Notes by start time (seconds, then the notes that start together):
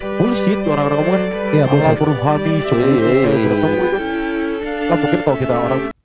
0.00 G3 G4 B4 D5
0.63 A4 C5
0.98 F#3
1.32 G3 B4
1.63 A3 C5
1.95 B3 G4 D5
2.27 G3
2.63 C4 E5
2.98 C5
3.29 E4 B4 G5
3.61 B3 F4
3.95 C#4 E4 A4
4.59 D4 F5
5.25 A3 C#4 E5
5.60 G4